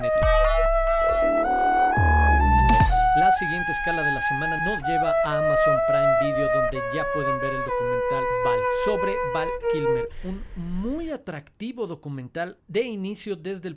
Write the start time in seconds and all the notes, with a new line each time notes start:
0.00 D#5
0.47 E5
1.43 F#5
1.92 G#5
2.39 A5
2.89 F#5
3.35 G#5
4.82 F#5
5.03 E5
5.28 D#5
5.75 E5
6.22 D#5
6.74 C#5
7.67 B4
9.61 A#4